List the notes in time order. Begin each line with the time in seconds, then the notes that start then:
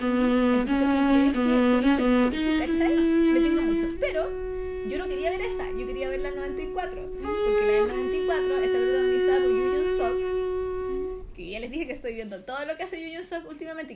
0.00 B3
0.67 C#4
1.34 B3
1.82 C#4
1.98 B3
2.31 D#4
2.66 E4
3.96 F#4
7.23 G#4
7.91 F#4